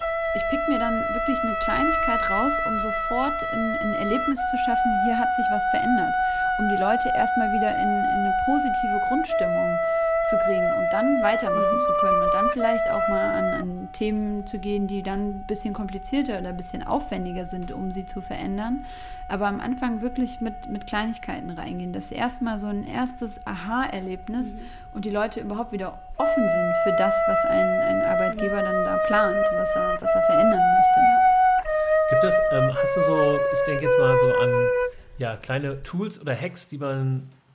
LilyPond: \new Staff \with { instrumentName = "flute" } { \time 4/4 \tempo 4 = 55 e''1 | fis''1~ | fis''8 e''2 d''4 e''8~ | e''8 fis''2.~ fis''8~ |
fis''1~ | fis''1 | e''2 dis''4. e''8 | fis''4 dis''4 cis''4 b'4 | }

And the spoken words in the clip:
ich pick mir dann wirklich eine Kleinigkeit raus, um sofort ein, ein, Erlebnis zu schaffen, hier hat sich was verändert, um die Leute erstmal wieder in, in eine positive Grundstimmung zu kriegen, um dann weitermachen mhm. zu können und dann vielleicht auch mal an, an Themen zu gehen, die dann ein bisschen komplizierter oder ein bisschen aufwendiger sind, um sie zu verändern. Aber am Anfang wirklich mit, mit Kleinigkeiten reingehen. Das ist erstmal so ein erstes Aha-Erlebnis mhm. und die Leute überhaupt wieder offen sind für das, was ein, ein Arbeitgeber mhm. dann da plant, was er, was er verändern möchte. Ja. Gibt es, ähm, hast du so, ich denke jetzt mal so an ja, kleine Tools oder Hacks, die man